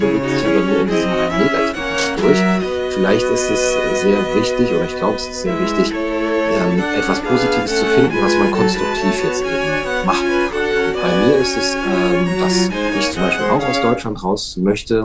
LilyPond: <<
  \new Staff \with { instrumentName = "violin" } { \time 4/4 \tempo 4 = 137 cis''2 dis''4 e''4 | fis''4 e''4 dis''2~ | dis''1~ | dis''8 e''4 cis''2 fis''8~ |
fis''8 f''4 fis''4 gis''4 a''8~ | a''4. gis''4 fis''8 gis''4 | fis''4 gis''2. | ais''4 gis''4 fis''4 f''4 | }
  \new Staff \with { instrumentName = "violin" } { \time 4/4 gis'8 fis'8 gis'8 a'8 gis'8 fis'8 e'8 gis'8 | cis''4 ais'4 b'2~ | b'1~ | b'4. a'2~ a'8~ |
a'8 gis'4 a'4 b'4 a'8 | b'8 cis''2. b'8 | a'4 d''4 cis''2~ | cis''4 c''8 cis''8 dis''8 c''8 cis''4 | }
  \new Staff \with { instrumentName = "viola" } { \time 4/4 e'8 dis'8 e'8 fis'8 e'8 dis'8 cis'8 e'8 | cis'4 fis'2.~ | fis'1~ | fis'8 e'2. d'8~ |
d'4. cis'4 f'4 fis'8~ | fis'2. f'4 | fis'2. f'4 | fis'8 f'8 dis'4 gis'2 | }
  \new Staff \with { instrumentName = "cello" } { \time 4/4 cis4 cis'4 c'4 cis'4 | ais4 fis4 b2~ | b1~ | b8 gis4 a2 d'8 |
cis'8 b4 a4 gis4 fis8 | gis8 a8 b8 cis'8 d'8 b8 cis'4 | d'8 cis'8 b4 cis'2 | fis4 gis8 ais8 c'8 gis8 cis'4 | }
>>